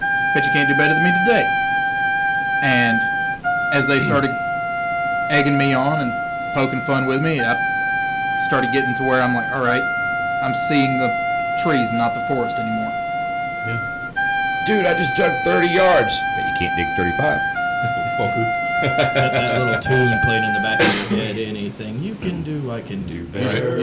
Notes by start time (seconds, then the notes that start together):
0.00 G5
3.43 F5
7.37 G5
9.63 F5
14.15 G5
17.55 F5
19.84 G5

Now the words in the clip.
Bet you can't do better than me today. And as they started egging me on and poking fun with me, I started getting to where I'm like, all right, I'm seeing the trees, not the forest anymore. Yeah. Dude, I just dug 30 yards. Bet you can't dig 35. Fucker. Got that little tune playing in the back of your head. Anything you can do, I can do You, better.